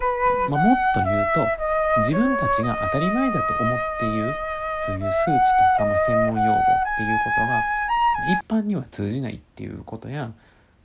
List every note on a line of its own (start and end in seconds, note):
0.00 0.50 B4
0.53 1.04 F#5
1.04 1.57 E5
1.57 2.10 D#5
2.12 2.62 C#5
2.62 4.99 D#5
5.00 5.26 E5
5.26 5.78 F#5
5.78 6.30 D#5
6.33 6.84 F#5
6.84 7.88 G#5
7.88 8.14 A#5
8.14 8.40 G#5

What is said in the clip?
まあ、もっと言うと自分たちが当たり前だと思っているそういう数値とか、まあ、専門用語っていうことが一般には通じないっていうことや